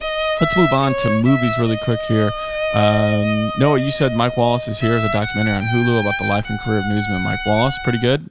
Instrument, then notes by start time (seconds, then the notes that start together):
violin
0.01 D#5
0.38 E5
0.81 C#5
1.25 E5
1.65 D#5
4.80 E5
5.20 F#5
5.60 G5
6.44 F#5